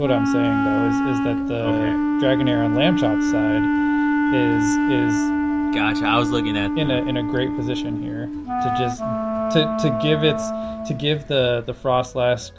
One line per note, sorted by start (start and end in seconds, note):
0.00 1.58 C#4
1.60 8.44 D4
8.44 8.96 B3
8.96 11.06 A3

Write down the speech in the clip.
what I'm saying though. Is is that the Okay. Dragonair on Lambchop's side is is Gotcha. I was looking at in a in a great position here to just to to give its to give the the Froslass